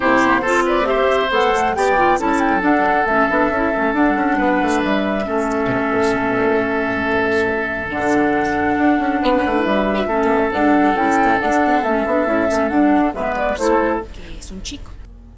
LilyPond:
<<
  \new Staff \with { instrumentName = "flute" } { \time 4/4 \tempo 4 = 137 c''4. d''8 e''4 fis''4 | g''4 a''8 g''8 fis''4 e''4~ | e''4 fis''2 e''4~ | e''1~ |
e''2 fis''2~ | fis''2 e''2 | fis''4 g''4 fis''4 e''4~ | e''4 fis''4 e''8 d''8 c''4 | }
  \new Staff \with { instrumentName = "oboe" } { \time 4/4 g'4 a'8 b'8 c''2 | d''4 a'2.~ | a'2 b'2 | a'1~ |
a'1~ | a'4 b'2 a'4~ | a'1~ | a'2 b'4 a'4 | }
  \new Staff \with { instrumentName = "clarinet" } { \time 4/4 e'4 f'4 g'4 a'4 | g'8 f'8 e'4 d'4 cis'8 d'8 | e'8 cis'8 d'2. | cis'1~ |
cis'2 d'2~ | d'2. cis'4 | d'4 e'4 d'4 cis'8 d'8 | e'8 cis'8 d'4 b4 e'4 | }
  \new Staff \with { instrumentName = "bassoon" } { \time 4/4 c4 c'2 b8 a8 | b4 cis'4 d'4 a8 b8 | cis'8 a8 d'8 cis'8 b8 a8 g4 | a1~ |
a2 d2 | d'8 cis'8 b8 a8 g4 a4 | d'4 cis'4 d'4 a8 b8 | cis'8 a8 d'4 gis4 a4 | }
>>